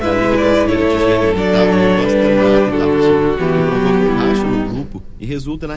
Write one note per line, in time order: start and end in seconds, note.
0.00 0.67 G#3
0.00 1.35 E4
0.00 0.68 B4
0.00 0.34 E5
0.37 0.67 D5
0.67 1.35 A3
0.67 2.37 A4
0.67 1.34 C#5
1.35 2.02 F#3
1.35 3.37 D4
1.35 1.70 D5
1.70 2.04 C#5
2.02 2.69 G3
2.02 2.70 B4
2.37 2.70 G4
2.70 3.38 D3
2.70 4.05 F#4
2.70 3.38 A4
3.38 3.72 E3
3.38 4.73 B3
3.38 4.72 G4
3.73 4.07 F#3
4.07 4.75 G3
4.07 4.40 E4
4.41 4.74 D#4